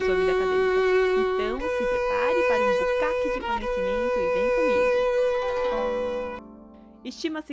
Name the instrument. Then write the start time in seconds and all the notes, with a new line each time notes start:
violin
0.00 F#4
1.60 B4
3.41 A#4
3.61 B4